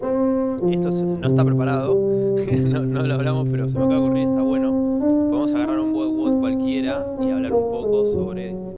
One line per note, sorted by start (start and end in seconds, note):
0.01 0.61 C4
0.61 1.23 F3
1.23 1.85 C3
1.85 2.47 G3
2.50 3.75 C3
3.75 5.00 C4
5.00 5.62 D4
5.62 6.23 D#4
6.23 6.86 C4
6.86 7.17 C#4
7.17 7.49 C4
7.50 7.81 A#3
7.82 8.13 G#3
8.13 8.76 F#3